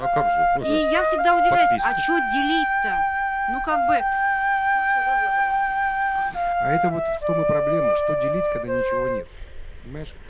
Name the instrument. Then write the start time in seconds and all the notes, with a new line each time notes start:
flute
0.00 F5
0.60 D#5
1.17 F5
1.77 G5
3.69 F5
3.98 G5
6.33 F5
6.90 E5
7.20 D5
8.66 C5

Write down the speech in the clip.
А как же? И я всегда удивляюсь, а что делить-то? Ну как бы, Мы всегда за. А это вот в том и проблема, что делить, когда ничего нет. Понимаешь?